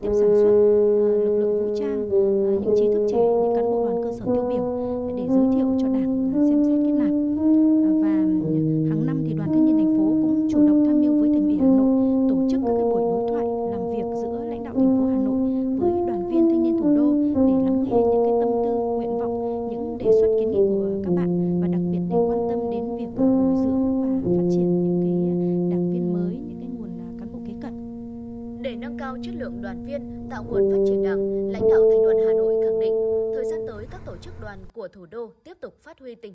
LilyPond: \new Staff \with { instrumentName = "tuba" } { \time 4/4 \tempo 4 = 57 gis2 g8 gis8 ais4 | b4 c'4 d'4 dis'4 | dis4 dis'4 d'4 c'4 | ais2 c'4 f'8 e'8 |
d'8 c'8 ais2 a8 g8 | f4 ais4 c'4 f4~ | f4 ais2.~ | ais4 g4 a2 | }